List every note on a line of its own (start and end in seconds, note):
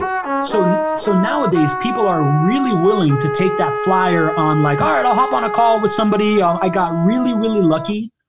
0.00 0.24 F#4
0.24 0.50 C#4
0.51 1.02 D#4
1.03 1.54 E4
1.54 3.08 F#4
3.09 6.42 G#4
6.42 7.93 E4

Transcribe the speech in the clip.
so, so so nowadays people are really willing to take that flyer on like, all right, I'll hop on a call with somebody. Um, I got really really lucky